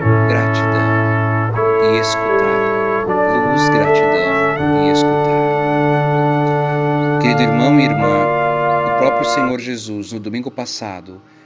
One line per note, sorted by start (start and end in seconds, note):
0.00 1.55 A2
0.00 1.52 C#4
0.00 1.53 E4
0.00 1.52 A4
1.54 2.27 A3
1.54 3.06 E4
1.54 7.98 A4
1.54 3.06 C#5
2.27 3.03 G3
3.06 3.44 F#3
3.06 4.20 D4
3.06 3.83 D5
3.44 3.82 D3
3.83 4.59 A3
3.83 4.56 E5
4.20 4.57 C#4
4.56 8.00 D3
4.56 7.98 D4
4.56 7.22 F#5
7.25 9.52 F5
7.98 9.51 A#3
7.98 9.52 F4
7.98 9.50 D5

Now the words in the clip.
gratidão e escutar. Luz, gratidão e escutar. Querido irmão e irmã, o próprio Senhor Jesus, no domingo passado,